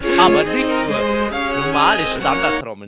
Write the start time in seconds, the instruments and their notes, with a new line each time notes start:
0.00 cello C#4, viola F4, violin G#4 C#5
0.44 cello C4, viola D#4, violin D#5
0.66 violin A#4
0.87 cello G#3, viola G#4, violin C5
1.30 cello C#4, violin C#5 F5
1.52 violin F#5
1.72 violin D#5 G#5
2.00 cello C4
2.19 cello A#3, viola C#4, violin C#5 F#5
2.42 viola D#4